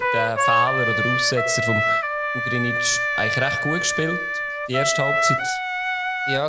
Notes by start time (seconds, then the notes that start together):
0.00 B4
0.35 C#5
0.66 D5
1.35 E5
2.02 D5
4.72 E5
5.38 F#5